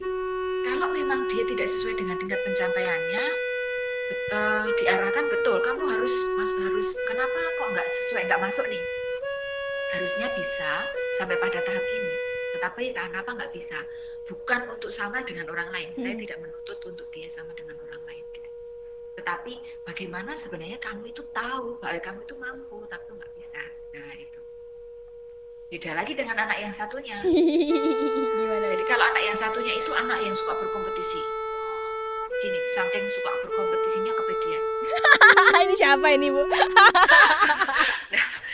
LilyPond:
\new Staff \with { instrumentName = "clarinet" } { \time 4/4 \tempo 4 = 52 fis'2 b'2 | ais'4 fis'4 b'2 | cis''4. b'16 ais'16 b'4 ais'4~ | ais'1~ |
ais'1~ | ais'1 | a'1 | b'4 a'4. g'8 fis'4 | }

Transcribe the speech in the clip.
kalau memang dia tidak sesuai dengan tingkat pencapaiannya uh, diarahkan betul kamu harus mas harus kenapa kok nggak sesuai nggak masuk nih harusnya bisa sampai pada tahap ini tetapi kenapa nggak bisa bukan untuk sama dengan orang lain hmm. saya tidak menuntut untuk dia sama dengan orang lain gitu. tetapi bagaimana sebenarnya kamu itu tahu bahwa kamu itu mampu tapi nggak bisa nah itu Beda lagi dengan anak yang satunya. Gimana? Jadi kalau anak yang satunya itu anak yang suka berkompetisi. Gini, saking suka berkompetisinya kepedean. ini siapa ini, Bu? nah,